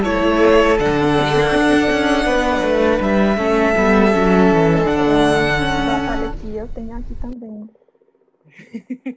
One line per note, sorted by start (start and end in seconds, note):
0.00 0.78 A3
0.00 0.78 E4
0.00 2.22 A4
0.00 0.78 C#5
0.78 1.51 D3
0.78 3.37 D4
0.78 3.01 F#5
1.51 1.88 D4
1.90 2.25 C#4
2.25 2.62 B3
2.25 3.36 B4
2.62 2.99 A3
3.00 3.37 G3
3.00 4.85 E5
3.36 3.74 A3
3.36 3.74 C#4
3.36 6.33 A4
3.75 4.14 G3
3.75 4.12 B3
4.12 4.51 F#3
4.12 4.84 C#4
4.51 4.84 E3
4.84 6.32 D3
4.84 5.58 D4
4.84 6.33 F#5
5.58 6.32 C#4